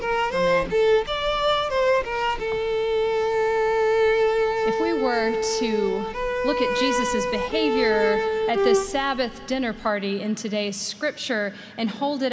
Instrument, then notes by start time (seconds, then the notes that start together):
violin
0.00 A#4
0.31 C5
0.70 A4
1.06 D5
1.69 C5
2.04 A#4
2.39 A4
6.13 B4
7.50 A4
8.52 G4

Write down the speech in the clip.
Amen. If we were to look at Jesus' behavior at this Sabbath dinner party in today's scripture and hold it